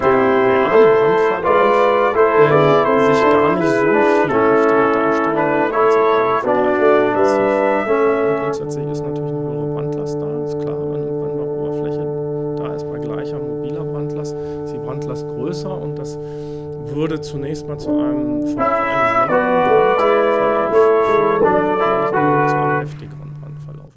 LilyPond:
<<
  \new Staff \with { instrumentName = "trumpet" } { \time 4/4 \tempo 4 = 84 c''2 d''4 c''8 d''8 | c''4 b'4 a'4. b'8 | cis''4 d''4 e''2 | fis''1~ |
fis''1~ | fis''1~ | fis''2 e''4 d''4~ | d''4 cis''4 d''4 b'4 | }
  \new Staff \with { instrumentName = "horn" } { \time 4/4 g'4 a'4 b'4 a'8 gis'8 | a'4 gis'4 e'2 | a'4 fis'4 b'4 a'4~ | a'1~ |
a'1~ | a'1~ | a'2. b'4~ | b'4 a'2. | }
  \new Staff \with { instrumentName = "trombone" } { \time 4/4 e'2 f'4 e'4~ | e'4. d'8 cis'4. d'8 | e'4 d'2 cis'4 | d'1~ |
d'1~ | d'1~ | d'2 e'4 fis'4 | e'2 d'8 e'8 fis'4 | }
  \new Staff \with { instrumentName = "tuba" } { \time 4/4 c'4 a4 gis4 a8 b8 | c'8 d'8 e'4 a2~ | a4 b8 a8 g4 a4 | d1~ |
d1~ | d1~ | d4 d'4 cis'4 b8 a8 | gis4 a8 gis8 fis4 d4 | }
>>